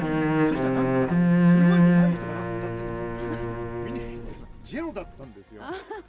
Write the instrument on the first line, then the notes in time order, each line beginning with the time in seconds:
cello
0.00 D#3
0.55 C3
1.10 F3
2.12 A#2